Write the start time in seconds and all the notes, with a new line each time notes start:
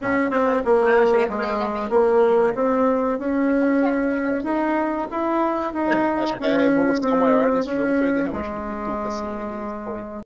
0.01 C#4
0.30 C4
0.64 A#3
1.29 G#3
1.89 A#3
2.54 C4
3.19 C#4
4.43 D#4
5.11 E4
5.73 D#4
6.39 C#4
7.01 C4
7.65 C#4
8.32 G#3